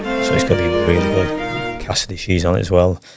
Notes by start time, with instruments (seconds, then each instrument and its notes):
0.00 cello A3, viola C4, violin C5 F5
0.48 cello A#3, viola F4, violin A#4 D5
0.72 cello G#3
0.91 cello G3, viola D#4, violin D#5
1.16 cello D#3
1.37 cello A#2, violin F5